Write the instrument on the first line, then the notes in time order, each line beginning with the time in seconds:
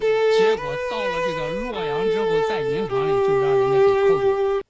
violin
0.00 A4
0.57 B4
1.74 A4
2.89 G4